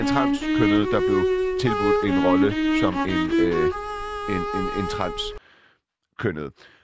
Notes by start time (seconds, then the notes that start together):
0.00 C#4
0.41 D#4
0.82 F#4
1.65 G#4
2.06 C#4
2.50 D#4
2.92 C#4
3.08 D#4
3.29 E4
3.52 F#4
3.71 G#4